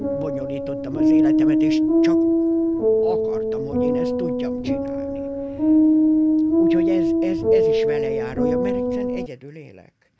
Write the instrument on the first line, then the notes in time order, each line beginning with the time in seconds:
tuba
0.00 C#4
0.95 D#4
1.88 E4
2.79 A3
3.72 B3
4.66 C#4
5.58 D#4
6.50 E4
7.42 A3
8.36 B3